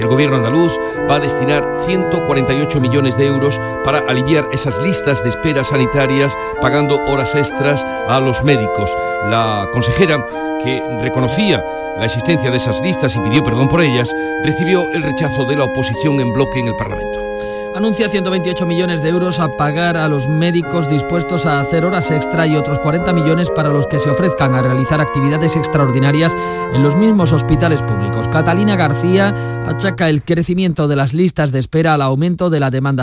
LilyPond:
<<
  \new Staff \with { instrumentName = "trumpet" } { \time 4/4 \tempo 4 = 64 a'2 gis'4 a'4~ | a'4 b'4 c''4 f''4 | g''4 f''4 d''4 g''4~ | g''4 gis''2 g''4 |
gis''4 ais''4 gis''2~ | gis''2 f''2~ | f''4 dis''4 cis''4 c''4~ | c''4 ais'2. | }
  \new Staff \with { instrumentName = "horn" } { \time 4/4 e'4 f'4 e'2~ | e'4 b'4 a'2 | c''2 ais'2~ | ais'4 c''4 ais'2 |
c''4 cis''4 c''2~ | c''2 gis'2 | cis''4. c''4 ais'4. | a'4 f'2. | }
  \new Staff \with { instrumentName = "trombone" } { \time 4/4 c'4 b2 c'4~ | c'4 e'2 d'4 | e'4 f'2 dis'4~ | dis'2 f'4 dis'4~ |
dis'1~ | dis'2 cis'4. dis'8 | cis'8 c'8 ais8 c'8 cis'8 f'8 fis'8 c'8 | f'8 dis'8 cis'2. | }
  \new Staff \with { instrumentName = "tuba" } { \time 4/4 a4 d4 e4 a,4 | a4 gis4 a4 d'4 | c'8 ais8 a4 ais4 dis'4 | cis'4 c'4 d'4 dis'4 |
c'4 g4 gis2~ | gis2 cis4 cis'8 c'8 | ais8 gis8 g8 a8 ais4 dis4 | f4 ais,2. | }
>>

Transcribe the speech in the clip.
El gobierno andaluz va a destinar 148 millones de euros para aliviar esas listas de espera sanitarias, pagando horas extras a los médicos. La consejera que reconocía la existencia de esas listas y pidió perdón por ellas, recibió el rechazo de la oposición en bloque en el Parlamento anuncia 128 millones de euros a pagar a los médicos dispuestos a hacer horas extra y otros 40 millones para los que se ofrezcan a realizar actividades extraordinarias en los mismos hospitales públicos. Catalina García achaca el crecimiento de las listas de espera al aumento de la demanda